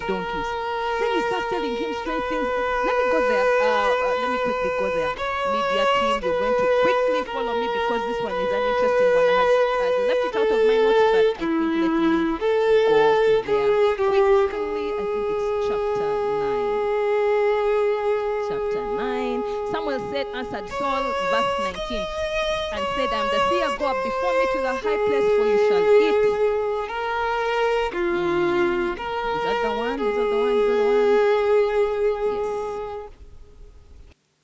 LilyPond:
\new Staff \with { instrumentName = "violin" } { \time 4/4 \tempo 4 = 58 ais'2 b'2~ | b'4 cis''4 b'4 ais'4 | b'2 a'4 e'4 | a'4 gis'8 g'8 gis'2~ |
gis'1 | cis''4 dis''4 cis''4 c''4 | gis'2 ais'4 f'4 | ais'4 gis'2. | }